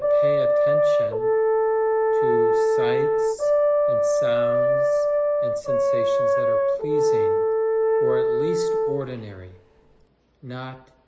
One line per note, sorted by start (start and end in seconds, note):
0.00 1.11 D5
1.11 3.38 A4
3.39 5.65 D5
5.65 6.78 C#5
6.79 9.06 A4